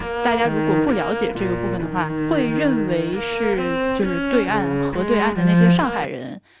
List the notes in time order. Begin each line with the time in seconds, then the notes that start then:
0.00 A#3
0.44 D#3
0.90 A#3
1.34 A#2
1.82 D#3
3.13 A#3
3.57 C4
4.04 C#4
4.48 C#3
4.95 G#3
5.36 F3
5.81 A#3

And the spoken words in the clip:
大家如果不了解这个部分的话，会认为是就是对岸河对岸的那些上海人，